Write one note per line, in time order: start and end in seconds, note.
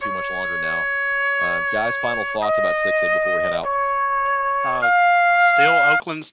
0.01 2.41 C#5
2.41 3.61 D#5
3.63 4.81 C#5
4.81 6.00 F5